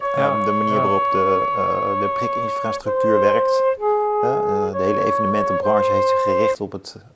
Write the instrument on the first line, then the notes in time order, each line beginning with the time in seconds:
saxophone
0.00 C#5
2.84 C5
3.77 G#4
4.70 C#5
5.62 C5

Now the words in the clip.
Ja, um, de manier ja. waarop de, uh, de prikinfrastructuur werkt. Uh, de hele evenementenbranche heeft zich gericht op het